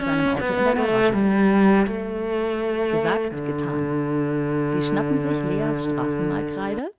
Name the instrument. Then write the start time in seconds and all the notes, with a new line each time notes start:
cello
0.00 C#4
0.40 B3
0.76 A3
1.13 G3
1.86 A3
3.31 D3